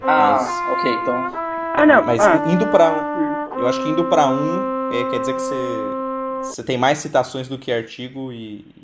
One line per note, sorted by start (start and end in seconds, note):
0.02 0.45 C4
0.46 1.32 F4
1.32 2.19 E4
2.19 3.50 D4
3.52 6.54 C4